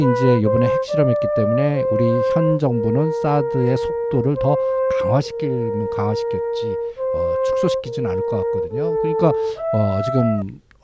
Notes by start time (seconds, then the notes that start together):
0.00 B4
0.43 C5
0.87 D5
1.74 C5
2.62 A#4
4.33 C5
5.22 A#4
6.96 C5
7.84 A#4
8.70 A4
9.56 E5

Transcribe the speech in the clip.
이제 이번에 핵실험했기 때문에 우리 현 정부는 사드의 속도를 더 강화시키면 강화시켰지 어, 축소시키지는 않을 것 같거든요. 그러니까 어, 지금